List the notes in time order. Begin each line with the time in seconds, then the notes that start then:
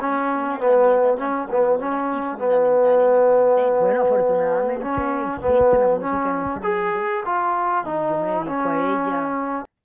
0.00 C#4
0.59 B3
1.18 C#4
1.50 B3
1.79 C#4
2.38 B3
4.81 C#4
5.40 B3
6.00 C#4
6.63 G#4
7.25 F4
7.85 D#4
8.46 C#4